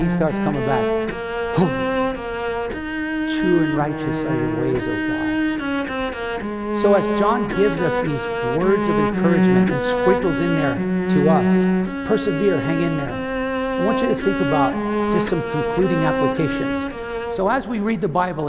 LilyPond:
\new Staff \with { instrumentName = "cello" } { \time 4/4 \tempo 4 = 110 f8 g8 a4 ais4 c'4 | ais4 dis'2 dis4~ | dis8. dis'4. cis'8 c'8 ais8 gis16~ | gis4.~ gis16 cis'8 b8 ais4 gis16~ |
gis8. fis4 b4 cis'4 fis16~ | fis4.~ fis16 cis'2~ cis'16 | c'2 cis'4 gis4 | ais4 c'4 cis'4 ais4 | }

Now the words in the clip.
He starts coming back, True and righteous are your ways, O God. So, as John gives us these words of encouragement and sprinkles in there to us, persevere, hang in there. I want you to think about just some concluding applications. So, as we read the Bible,